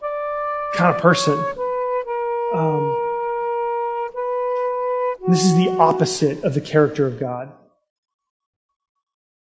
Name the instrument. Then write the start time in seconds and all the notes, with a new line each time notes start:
saxophone
0.00 D5
1.03 C#5
1.55 B4
2.04 A#4
4.13 B4
5.18 F#4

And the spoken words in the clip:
kind of person. Um, this is the opposite of the character of God.